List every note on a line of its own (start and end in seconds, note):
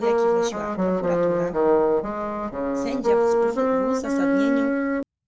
0.00 0.51 A#3
0.51 0.76 G#3
0.77 1.01 F#3
1.01 1.51 F3
1.52 2.02 D#3
2.02 2.50 G#3
2.50 3.01 C#3
3.03 3.53 A#3
3.55 4.02 C4
4.02 5.03 C#4